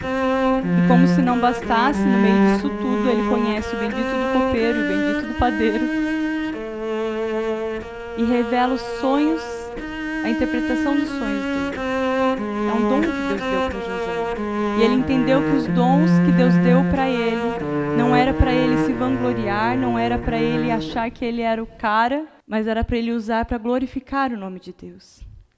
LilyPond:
\new Staff \with { instrumentName = "cello" } { \time 4/4 \tempo 4 = 92 c'4 f4 ais8 gis8 g4 | gis4. ais8 c'4 d'4 | dis'2 a2 | ais2. dis'4~ |
dis'4 cis'4 c'4 gis4 | cis'8 c'8 ais4 gis4 dis4 | f2 ais4 d4 | dis4 ais,2 dis4 | }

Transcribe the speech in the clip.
E como se não bastasse, no meio disso tudo, ele conhece o bendito do copeiro e o bendito do padeiro. E revela os sonhos, a interpretação dos sonhos dele. É um dom que Deus deu para José. E ele entendeu que os dons que Deus deu para ele não era para ele se vangloriar, não era para ele achar que ele era o cara, mas era para ele usar para glorificar o nome de Deus.